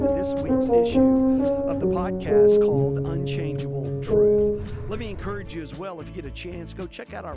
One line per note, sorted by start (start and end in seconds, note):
0.00 0.45 C#4
0.47 0.68 C4
0.68 0.91 A#3
0.94 1.38 C4
1.38 1.81 C#4
1.81 2.26 F#3
2.28 2.71 G#3
2.71 4.07 C#3
4.09 4.54 G#3